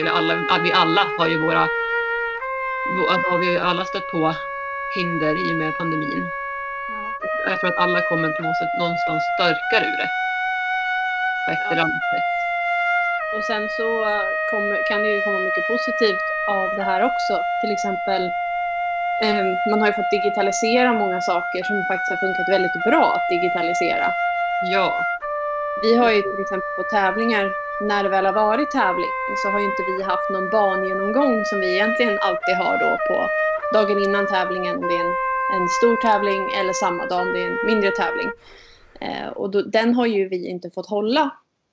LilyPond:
\new Staff \with { instrumentName = "trumpet" } { \time 4/4 \tempo 4 = 50 gis'4 ais'4 c''4 cis''4~ | cis''2 dis''4 f''4 | fis''2 f''4 dis''4~ | dis''2 f''2~ |
f''2 fis''4 f''4~ | f''4 d''2. | c''4 d''4 dis''4 f''8 dis''8 | d''4 c''2 ais'4 | }